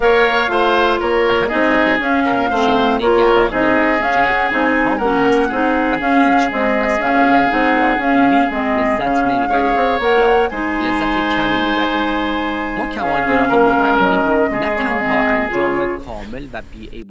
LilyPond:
<<
  \new Staff \with { instrumentName = "flute" } { \time 4/4 \tempo 4 = 120 f''2 cis''4 dis''4 | f''2 cis''4 dis''4 | f''8 fis''8 gis''4 fis''2 | f''4 dis''4 f''4 fis''4 |
f''4 dis''4 f''2 | fis''4 gis''2.~ | gis''2 f''2 | dis''4. cis''8 dis''4 cis''4 | }
  \new Staff \with { instrumentName = "oboe" } { \time 4/4 cis''4 c''4 ais'4 gis'4~ | gis'8 ais'8 c''4 ais'4 gis'4~ | gis'2 ais'4 gis'4~ | gis'1~ |
gis'2. cis''4~ | cis''4 c''2.~ | c''2 gis'4 ais'4~ | ais'4 gis'2. | }
  \new Staff \with { instrumentName = "clarinet" } { \time 4/4 ais'4 f'2 dis'4 | cis'4 c'4 f'4 dis'4 | cis'4 dis'4 cis'4 dis'4 | cis'4 gis4 cis'4 dis'4 |
cis'4 c'4 cis'4 gis'4 | ais'4 dis'2.~ | dis'2 cis'2~ | cis'4. c'16 ais16 c'4 f'4 | }
  \new Staff \with { instrumentName = "bassoon" } { \time 4/4 ais4 a4 ais4 c'4 | cis'4 a4 ais4 c'4 | cis'4 c'4 ais4 c'4 | cis'4 c'4 cis'4 c'4 |
cis'4 gis4 cis4 cis'8 c'8 | ais4 gis2.~ | gis2 cis'8 c'8 ais8 gis8 | fis8 dis8 gis2 cis4 | }
>>